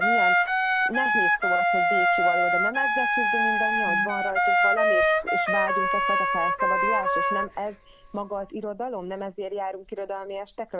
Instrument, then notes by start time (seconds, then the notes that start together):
trumpet
0.00 F5
0.46 F#5
0.93 G#5
1.40 F5
2.73 G#5
4.08 F#5
4.34 F5
4.76 D#5
5.26 F5
5.46 D#5
5.67 C#5
6.59 C5
7.03 C#5